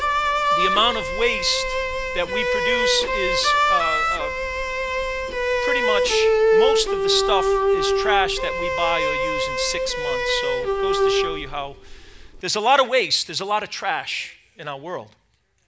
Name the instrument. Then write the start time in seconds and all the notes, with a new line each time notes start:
viola
0.00 D5
0.81 C5
2.28 B4
3.07 C5
3.43 D5
3.79 E5
4.18 C5
5.32 B4
6.08 A4
6.86 G4
8.36 C5
9.88 B4
10.64 G4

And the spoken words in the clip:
the amount of waste that we produce is uh, uh, pretty much most of the stuff is trash that we buy or use in six months. So it goes to show you how there's a lot of waste, there's a lot of trash in our world.